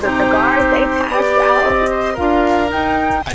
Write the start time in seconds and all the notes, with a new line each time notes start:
0.00 C3 D#4 G4 C5
0.56 C4
1.07 B3 G4 D5
1.62 C4 D#5
1.90 C5
2.13 F4 A#4 F5
2.19 D4
2.67 D#4 G5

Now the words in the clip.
the cigars they passed out. I